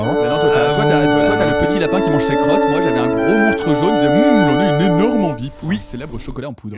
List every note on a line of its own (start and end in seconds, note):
0.00 0.90 D3
0.00 1.82 D4
0.00 5.42 A4
0.00 1.79 F#5
0.93 1.82 D4
1.79 3.60 C#4
1.79 2.27 E4
1.79 3.13 A5
2.27 2.71 D4
2.73 3.60 E4
3.17 3.58 G5
3.58 5.39 D4
3.58 5.37 F#5